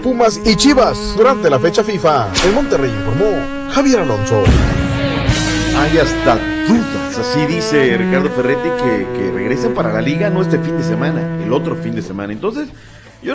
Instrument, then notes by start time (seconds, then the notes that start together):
cello
0.00 G#3
2.25 C#4
3.75 C4
4.51 C#4
5.28 D#4
6.00 E4
6.37 D#4
6.77 C#4
7.12 B3
7.50 A3
7.88 F#3
8.27 B3
9.01 B2
9.77 E3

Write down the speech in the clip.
Pumas y Chivas durante la fecha FIFA. El Monterrey informó Javier Alonso. Hay hasta dudas, así dice Ricardo Ferretti, que, que regresan para la liga no este fin de semana, el otro fin de semana. Entonces, yo